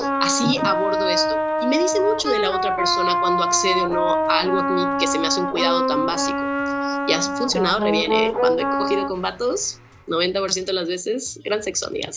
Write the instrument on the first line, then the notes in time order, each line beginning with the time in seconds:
trombone
0.00 C#4
0.56 D#4
2.25 G#4
2.51 F#4
2.78 F4
3.91 D#4
4.44 C#4
5.56 C4
6.12 C#4
7.52 F#3
7.77 G#3
8.05 A3
8.36 B3
8.57 C#4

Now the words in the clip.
así abordo esto. Y me dice mucho de la otra persona cuando accede o no a algo a mí que se me hace un cuidado tan básico. Y ha funcionado re bien, ¿eh? Cuando he cogido con vatos, 90% de las veces, gran sexo, amigas.